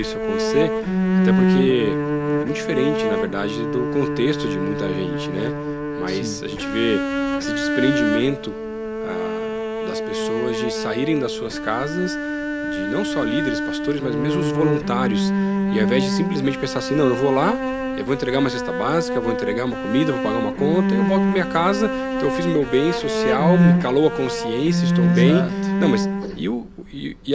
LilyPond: \new Staff \with { instrumentName = "cello" } { \time 4/4 \tempo 4 = 73 a4 fis4 d4 a4 | d1 | cis'4 d'4 a2~ | a2 d'2~ |
d'4 d4 g2 | c'2 b2 | c'4 g4 c'4. ais8 | a8 f8 ais4 f4 g4 | }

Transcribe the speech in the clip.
isso acontecer, até porque é muito diferente, na verdade, do contexto de muita gente, né? Mas Sim. a gente vê esse desprendimento ah, das pessoas de saírem das suas casas, de não só líderes, pastores, mas mesmo os voluntários, e ao invés de simplesmente pensar assim, não, eu vou lá, eu vou entregar uma cesta básica, eu vou entregar uma comida, vou pagar uma conta, eu volto para minha casa, então eu fiz meu bem social, me calou a consciência, estou Exato. bem. Não, mas e, o, e, e